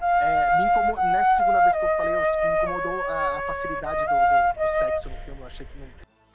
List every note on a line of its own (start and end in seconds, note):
0.00 0.94 F5
0.94 1.39 F#5
1.39 1.72 F5
1.72 2.66 D#5
2.66 3.83 C#5
3.83 4.07 D#5
4.07 4.53 F5
4.56 5.03 D#5